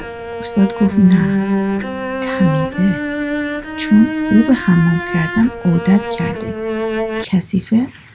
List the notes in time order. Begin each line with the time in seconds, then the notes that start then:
0.00 A#3
0.90 G3
1.82 C4
2.72 D4
3.63 D#4
4.53 F4
5.44 A#3
6.34 A3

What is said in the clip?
استاد گفت نه تمیزه. چون او به حمام کردن عادت کرده. کثیفه